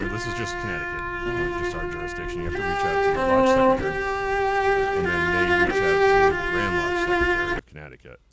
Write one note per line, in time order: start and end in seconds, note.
0.03 2.54 F4
2.54 3.15 G4
3.15 3.78 C4
3.79 5.04 G4
5.04 5.68 F4
5.70 6.31 G4
6.31 7.57 F4